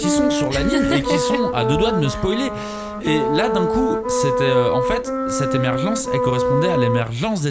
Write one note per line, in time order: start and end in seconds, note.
0.00 0.50 D4
0.51 1.01 C#4
1.03 1.53 B3
1.55 2.02 A3
2.02 3.02 G#3
3.04 4.02 A3
4.02 5.02 B3
5.04 6.03 C4
6.03 7.02 B3